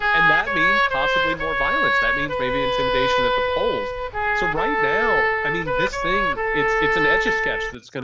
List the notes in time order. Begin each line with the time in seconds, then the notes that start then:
0.00 G#4
0.45 C#5
0.90 C5
1.39 C#5
2.28 B4
4.13 G#4
4.56 A4
5.66 B4
5.92 C#5
6.36 A4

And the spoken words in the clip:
And that means possibly more violence. That means maybe intimidation at the polls. So right now, I mean, this thing, it's it's an etch a sketch that's going